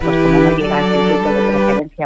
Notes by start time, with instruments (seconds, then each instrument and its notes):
0.00 cello E3, viola E4, violin G4 B4
0.56 cello F#3, viola D4, violin D5
0.62 violin A4
1.19 cello G3, violin B4
1.50 violin G4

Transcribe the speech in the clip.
pues como no llega al circuito de preferencia